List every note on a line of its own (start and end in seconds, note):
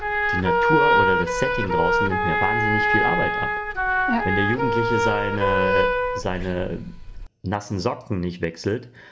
0.00 0.42 G#4
0.44 1.25 A#4
1.25 1.67 B4
1.69 2.10 A#4
2.10 3.75 G#4
3.75 4.16 F#4
4.18 4.57 G#4
4.57 5.38 A#4
5.38 6.22 B4